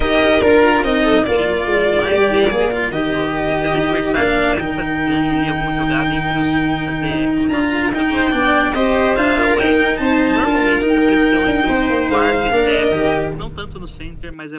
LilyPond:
<<
  \new Staff \with { instrumentName = "violin" } { \time 4/4 \tempo 4 = 144 dis''4 ais'4 dis''4 d''4~ | d''2. dis''4~ | dis''2 f''4 g''4~ | g''1~ |
g''2 ais''4 g''4~ | g''4 dis''4 f''4 g''4 | a''2 g''2~ | g''4 f''4. dis''4. | }
  \new Staff \with { instrumentName = "viola" } { \time 4/4 ais'2~ ais'8 a'8 ais'4~ | ais'1~ | ais'1~ | ais'1~ |
ais'2.~ ais'8 c''8 | d''4 c''4. ais'4. | c''4 ais'2. | c''2 ais'2 | }
  \new Staff \with { instrumentName = "cello" } { \time 4/4 g'4 f'4 dis'4 f'4~ | f'4 g'4 gis'8 f'8 g'4~ | g'2 d'4 dis'4~ | dis'1~ |
dis'2 f'4 dis'4 | d'4 g'4 f'4 dis'4~ | dis'4 f'4 dis'2~ | dis'2 d'4 g'4 | }
  \new Staff \with { instrumentName = "tuba" } { \time 4/4 dis'4 d'4 c'4 ais4 | gis4 g4 ais4 dis4~ | dis4 dis'4 ais4 dis4~ | dis1~ |
dis4 dis'4 d'4 dis'4 | b4 c'4 d'4 dis'4 | c'4 d'4 dis'4. d'8 | c'8 ais8 gis4 ais4 dis4 | }
>>